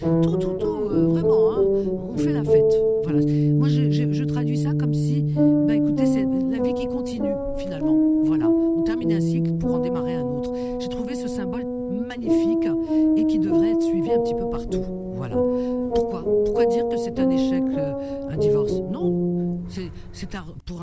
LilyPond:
\new Staff \with { instrumentName = "tuba" } { \time 4/4 \tempo 4 = 98 e8 fis8 gis8 e8 a8 g8 fis8 d8 | a4 d2.~ | d8. d'4 c'4 b4 cis'16~ | cis'8. dis'4 e'4 e4 b16~ |
b1 | e'4 dis'4 e'4 ais4 | fis4 b4 ais8 gis8 ais4 | c'4 cis'4 gis8 fis8 f4 | }